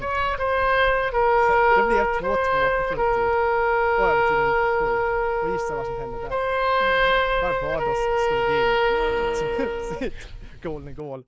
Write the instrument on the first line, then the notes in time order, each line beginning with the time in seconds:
oboe
0.00 C#5
0.38 C5
1.12 A#4
2.22 C5
2.96 A#4
6.30 C5
7.78 A#4